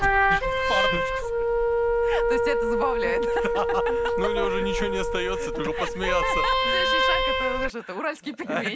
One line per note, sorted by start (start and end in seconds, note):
0.00 0.41 G4
0.41 1.21 C5
1.21 6.06 A#4
6.06 7.68 C5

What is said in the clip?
Порнушку. То есть это забавляет. Ну, или уже ничего не остается, только посмеяться. Следующий шаг это, знаешь, это уральские пельмени.